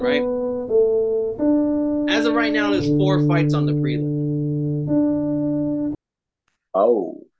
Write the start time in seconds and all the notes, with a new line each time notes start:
0.00 B3
0.68 A3
1.39 D4
2.79 D3
4.87 D4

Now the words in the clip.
right? As of right now, there's four fights on the prelim. Oh.